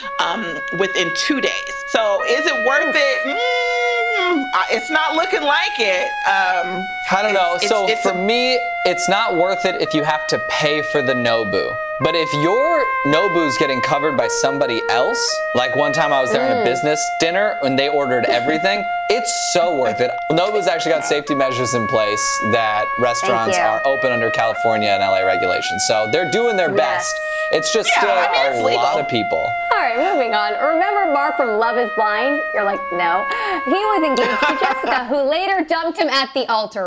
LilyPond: \new Staff \with { instrumentName = "trumpet" } { \time 4/4 \tempo 4 = 55 cis''2 dis''4 f''4 | fis''4 gis''4 fis''4 f''4~ | f''4 dis''2 c''4~ | c''4 ais'4 dis''4 f''4~ |
f''2.~ f''8 cis''8~ | cis''4. dis''4 f''4 fis''8~ | fis''8 dis''4 f''2~ f''8~ | f''4 dis''4 cis''4 c''4 | }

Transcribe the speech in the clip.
um, within two days. So, is it worth it? Mm, mm, uh, it's not looking like it. Um, I don't know. it's- so it's- it's for a- me, it's not worth it if you have to pay for the Nobu. But if your Nobu's getting covered by somebody else, like one time I was there in Mm. a business dinner and they ordered everything, it's so worth it. Nobu's actually got safety measures in place that restaurants are open under California and LA regulations. So they're doing their best. It's just Yeah, still I mean, it's a legal. lot of people. All right, moving on. Remember Mark from Love is Blind? You're like, no. He was engaged to Jessica, who later dumped him at the altar.